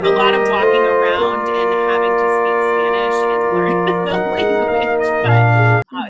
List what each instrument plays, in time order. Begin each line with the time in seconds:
0.00 tuba G3, trombone G4, horn A#4, trumpet D#5
0.58 tuba A3, trombone F4, horn C5
1.17 tuba A#3, horn A#4, trumpet D5
3.50 tuba F3
4.08 tuba F#3, trombone D#4, trumpet F#5
4.36 tuba G#3
4.68 tuba A#3, trumpet F5
4.99 trumpet D#5
5.23 tuba A#2, trombone D4, trumpet F5
5.55 horn G#4